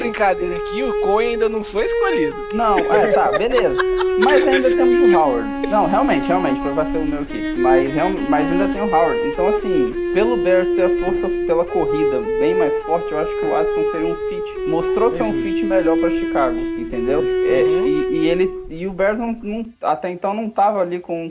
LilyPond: \new Staff \with { instrumentName = "viola" } { \time 4/4 \tempo 4 = 103 gis'2. ais'4 | gis'2 fis'2 | f'4 cis'2.~ | cis'8 dis'8 f'8 dis'8 cis'4 ais'4 |
gis'8 fis'8 f'2. | gis'4 a'4 gis'2~ | gis'4 fis'4 e'2~ | e'4 fis'2. | }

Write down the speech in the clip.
brincadeira aqui, o Cohen ainda não foi escolhido. Não, é, tá, beleza. Mas ainda temos o Howard. Não, realmente, realmente, foi vacilo meu aqui. Mas, real- mas ainda tem o Howard. Então, assim, pelo Bears ter a força pela corrida bem mais forte, eu acho que o Watson seria um fit. Mostrou ser um justo. fit melhor pra Chicago, entendeu? É, e, e ele e o Bears não, não- até então não tava ali com um